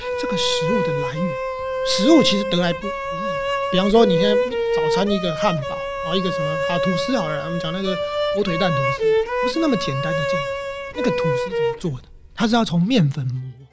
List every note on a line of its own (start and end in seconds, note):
0.00 1.12 B4
1.13 2.81 C5
2.81 3.93 C#5
3.94 4.50 B4
4.50 5.06 A#4
5.06 5.61 D#5
5.61 7.83 C#5
7.83 8.39 D5
8.45 8.98 C#5
8.98 9.25 A4
9.25 9.53 B4
9.53 10.93 C#5
10.94 11.49 B4
11.49 11.77 A#4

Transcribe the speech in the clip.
这个食物的来源。食物其实得来不不易的，比方说你现在早餐一个汉堡，然后一个什么啊吐司好了，我们讲那个火腿蛋吐司，不是那么简单的进来。那个吐司怎么做的？它是要从面粉磨